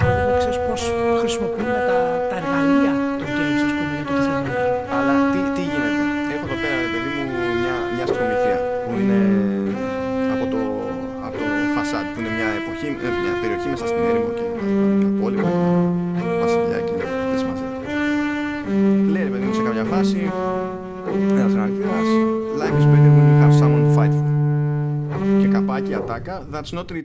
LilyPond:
\new Staff \with { instrumentName = "double bass" } { \time 4/4 \tempo 4 = 74 b4 ais4 b4 cis'4 | d'4 cis'8 b8 cis'4 d'4 | e'4 f'4 b4 g4 | c'2 d'4 e'4 |
f'4 ais4 g4 f4 | ais4 c'4 d'4 g4 | a8 g8 fis4 g4 a4 | d2. g4 | }